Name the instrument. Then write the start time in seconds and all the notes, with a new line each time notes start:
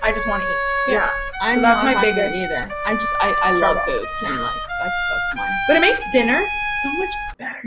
oboe
0.00 C#5
1.32 F#5
2.69 D5
4.01 D#5
4.68 F5
5.35 G5
6.00 G#5